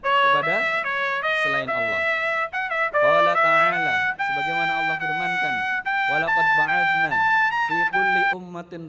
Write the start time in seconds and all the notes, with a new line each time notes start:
0.03 C#5
0.42 E5
0.84 C#5
1.22 D#5
1.67 E5
2.52 F#5
2.70 E5
2.93 D5
3.34 E5
3.72 F#5
4.18 G5
4.99 F#5
5.84 G5
6.26 A5
6.67 G5
7.10 A5
7.51 A#5
7.69 A5
7.92 G5